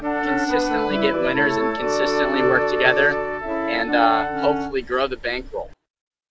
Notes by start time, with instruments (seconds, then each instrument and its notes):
0.00 bassoon D4, clarinet D4, oboe A4, flute F#5
0.24 bassoon C#4
0.48 bassoon B3, oboe B4
0.68 bassoon A3
0.88 bassoon G3, clarinet E4, flute E5
1.11 bassoon E3, flute D5
1.33 bassoon A3, oboe A4, flute C#5
1.77 bassoon D3, clarinet F#4, flute D5
3.40 bassoon C#3, clarinet E4, flute E5
3.85 bassoon D3, clarinet D4, flute F#5
4.29 clarinet C#4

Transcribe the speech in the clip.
consistently get winners and consistently work together and uh, hopefully grow the bankroll.